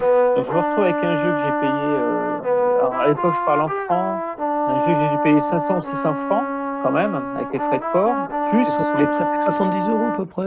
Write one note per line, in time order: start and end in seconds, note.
0.00 0.46 B3
0.51 2.43 D4
2.43 2.91 B3
2.91 3.15 E4
3.16 3.64 F4
3.67 3.89 G4
3.89 4.38 E4
4.38 5.83 D4
5.83 7.54 C#4
7.57 7.80 D4
7.80 8.05 E4
8.05 8.29 C#4
8.30 10.21 D4